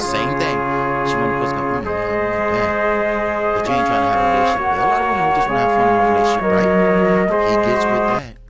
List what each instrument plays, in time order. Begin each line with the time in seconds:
0.00 cello C#3, trombone F4, trumpet G#4, flute C#5
1.83 cello G#3, trombone G#4, trumpet C5, flute D#5
3.65 cello C#4, trumpet C#5, flute F5
4.14 cello C4
4.56 cello A#3, trombone F#4, flute F#5
5.46 cello G#3, trombone G#4, flute F5
6.40 cello F#3, trombone A#4, flute D#5
7.28 cello G#3, trombone G#4, trumpet C5
7.73 trombone F#4